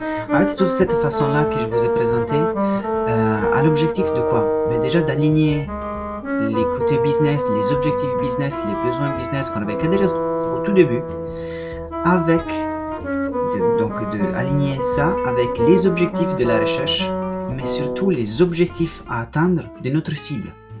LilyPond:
\new Staff \with { instrumentName = "bassoon" } { \time 4/4 \tempo 4 = 106 dis'8 d'8 c'8 ais8 a4 ais4 | a8 g8 a4 ais4 dis4~ | dis2 gis4 cis'8 b8 | ais4 b2 e'4~ |
e'4 e2.~ | e4 e'4 dis'4 cis'8 b8 | ais8 gis8 fis4 b4. ais8 | gis8 fis8 e4 fis4 b,4 | }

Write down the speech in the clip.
Avec toute cette façon-là que je vous ai présenté, euh, à l'objectif de quoi? Mais Déjà d'aligner les côtés business, les objectifs business, les besoins business qu'on avait cadrés au tout début, avec donc de aligner ça avec les objectifs de la recherche, mais surtout les objectifs à atteindre de notre cible.